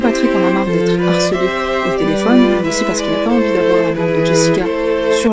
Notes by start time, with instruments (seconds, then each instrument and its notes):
0.00 cello C4, viola E4, violin G4 C5
0.65 cello F3, viola F4, violin A4
0.97 violin B4 D5
1.32 cello C4, viola G4, violin C5 E5
1.97 cello G3, violin B4 D5
2.29 viola F4
2.63 cello G#3, viola E4, violin E5
2.98 violin D5
3.27 cello A3, violin A4 C5
3.94 cello E3, violin G#4 B4
4.60 cello A3, violin A4 C5